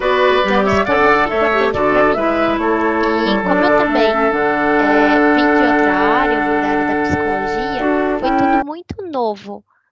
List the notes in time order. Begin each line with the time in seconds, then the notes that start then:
0.00 B3 F#4 B4 D5
0.43 G3 G4
0.65 C#5 E5
0.85 D3 A4 D5 F#5
1.28 A3 C#5 E5
1.52 G4
1.73 D3 F#4 A4 D5
2.13 G#3 E4 B4 E5
2.58 A3 A4 C#5
3.24 G3
3.42 F#3 D4 D5
3.67 D3
3.86 A3 E5
4.12 C#4
4.30 D3 D4 F#5
7.78 D4 F#4
8.19 C#4 E4 G5